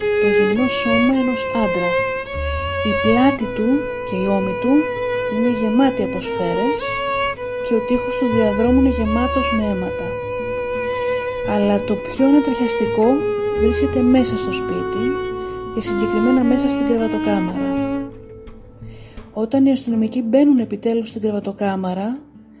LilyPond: \new Staff \with { instrumentName = "violin" } { \time 4/4 \tempo 4 = 106 gis'4 cis''4 c''2 | cis''2 b'2~ | b'2. ais'4 | cis''4 b'2. |
cis''4 b'2.~ | b'4. ais'4. gis'4~ | gis'4 fis'2. | f'4 cis'4 dis'4 cis'4 | }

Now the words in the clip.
το γυμνό σώμα ενός άντρα. Η πλάτη του και η ώμη του είναι γεμάτη από σφαίρες και ο τείχος του διαδρόμου είναι γεμάτος με αίματα. Αλλά το πιο ανατριχιαστικό βρίσκεται μέσα στο σπίτι και συγκεκριμένα μέσα στην κρεβατοκάμαρα. Όταν οι αστυνομικοί μπαίνουν επιτέλους στην κρεβατοκάμαρα